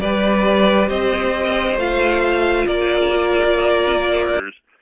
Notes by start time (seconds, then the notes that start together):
0.00 G3 G4 B4 D5
0.88 C4 C5 D#5
1.76 A3 F4 F5
2.66 A#3 A#4 D5